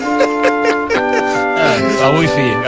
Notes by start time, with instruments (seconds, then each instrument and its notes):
0.00 tuba D4, trombone F4, horn A4, trumpet F5
0.90 tuba B3, trombone D4, horn G4, trumpet G5
1.34 trumpet F5
1.75 tuba C4, trombone C4, trumpet E5
2.22 tuba B3, trombone D4, trumpet D5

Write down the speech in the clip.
La wifi que